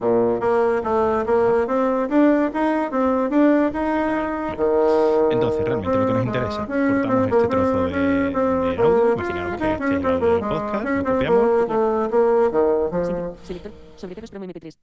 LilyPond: \new Staff \with { instrumentName = "bassoon" } { \time 4/4 \tempo 4 = 144 ais,4 ais4 a4 ais4 | c'4 d'4 dis'4 c'4 | d'4 dis'2 dis4~ | dis2 c'4 gis4 |
cis'4 c'8 ais8 c'4 cis'4 | c'4 ais4 f'4 dis'8 cis'8 | c'8 ais8 gis4 cis'8 c'8 ais4 | a4 ais4 dis4 f4 | }